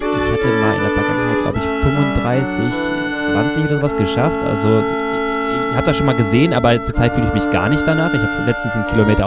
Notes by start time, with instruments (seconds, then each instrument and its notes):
0.00 bassoon D4, clarinet F#4, violin A4, oboe D5
0.37 bassoon C#4, clarinet E4
0.76 bassoon B3, clarinet D4
1.16 violin G#4
1.51 bassoon A3, clarinet C#4, violin A4, oboe E5
1.93 bassoon G3
2.30 bassoon F#3, clarinet D4, oboe F#5
2.69 bassoon E3
3.10 bassoon D3
3.82 bassoon A3, clarinet C#4, oboe E5
6.91 bassoon D3, clarinet D4, oboe F5
8.46 bassoon D4
8.84 violin A#4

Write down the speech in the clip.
ich hatte mal in der Vergangenheit, glaube ich, 35, 20 oder sowas geschafft. Also ich habe das schon mal gesehen, aber zurzeit fühle ich mich gar nicht danach. Ich habe letztens einen Kilometer